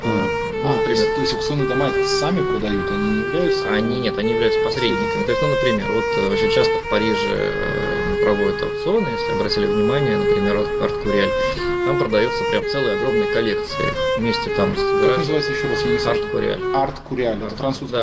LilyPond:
\new Staff \with { instrumentName = "violin" } { \time 4/4 \tempo 4 = 114 ais'4 a'2 g'4~ | g'8 fis'8 g'2. | a'4 ais'4 c''4 ais'4 | a'4 ais'4 gis'2~ |
gis'4 ais'4 gis'2~ | gis'4 c''4 f'4 ais'4 | gis'2 cis''8 c''8 ais'8 gis'8 | g'4 gis'2~ gis'8 fis'8 | }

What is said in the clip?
А, Ну, а, то, например, есть, то есть аукционные дома это сами продают, они не являются... Они нет, они являются посредниками. То есть, ну, например, вот э, очень часто в Париже э, проводят аукционы, если обратили внимание, например, Арт Курель. Там продается прям целые огромные коллекции вместе там с Как гаражем. называется еще раз, я не Арт. Курель. Арт Куряль, это французская.